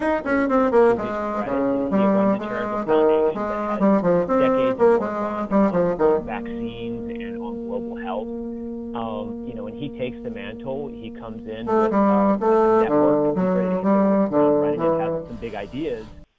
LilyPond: \new Staff \with { instrumentName = "bassoon" } { \time 4/4 \tempo 4 = 126 dis'8 cis'8 c'8 ais8 gis4 cis4 | g4 gis4 dis4 gis4 | g8 f8 c'4 ais8 gis4 g8 | f8 dis8 ais2.~ |
ais1~ | ais1~ | ais8 a8 g4 a4 d4 | fis4 g4 d4 e4 | }